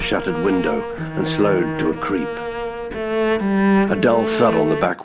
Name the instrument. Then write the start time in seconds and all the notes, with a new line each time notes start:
cello
0.00 A#3
0.98 D#3
1.94 A#3
2.93 A3
3.40 G3
3.88 A3